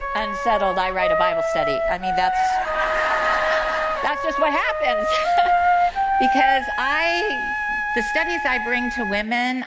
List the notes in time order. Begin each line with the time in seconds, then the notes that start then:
0.00 C#5
0.97 D#5
1.30 E5
1.99 F#5
2.64 D#5
3.96 C#5
4.63 D#5
5.24 F5
5.94 G5
6.59 G#5